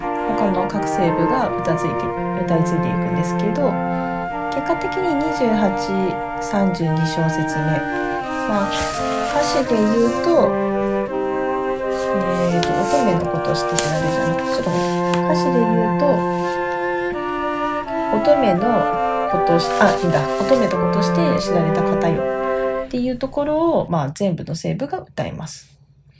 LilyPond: <<
  \new Staff \with { instrumentName = "flute" } { \time 4/4 \tempo 4 = 84 ais'4. c''8 d''4 c''4~ | c''4 f''2.~ | f''4. g''2~ g''8~ | g''8 f''4 dis''8 d''4. c''8~ |
c''8 dis''4 f''4 g''4.~ | g''8 a''2.~ a''8 | ais''4 a''8 g''8 f''4 g''8 f''8 | e''4 d''2 e''4 | }
  \new Staff \with { instrumentName = "flute" } { \time 4/4 f'4 g'8 a'8 ais'4. a'8~ | a'2 ais'2~ | ais'2.~ ais'8 dis''8~ | dis''4 d''8 c''4. b'8 g'8~ |
g'8 c''4 a'4 d''4 c''8~ | c''1 | d''4 e''4 d''2 | c''2 b'4 c''4 | }
  \new Staff \with { instrumentName = "saxophone" } { \time 4/4 d'4 dis'4 f'2~ | f'4 c'4 d'2~ | d'4. dis'4. f'8 dis'8 | d'8 c'8 d'8 dis'8 f'8 g'4 dis'8~ |
dis'8 g'4 f'2 e'8~ | e'8 f'2.~ f'8~ | f'4 e'4 a'4 g'4~ | g'4 a'4 g'2 | }
  \new Staff \with { instrumentName = "cello" } { \time 4/4 ais4 dis4 ais,4 f4~ | f2 ais2~ | ais4. dis'4 d'4 c'8 | ais8 a8 b8 c'4 g4 c'8~ |
c'4. d'8 c'8 ais4 c'8~ | c'8 f2~ f8 f'4 | d'4 cis'4 d'8 c'8 b4 | c'4 f4 g4 c'4 | }
>>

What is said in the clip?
他の各声部が歌ついて歌い継いでいくんですけど 結果的に2832小節目。まあ歌詞で言うとえっ、と乙女の子として知られるじゃなくてちょっとごめん。歌詞で言うと乙女の子としあいいんだ。乙女と子として知られた方よ。っていうところを、まあ、全部の声部が歌います。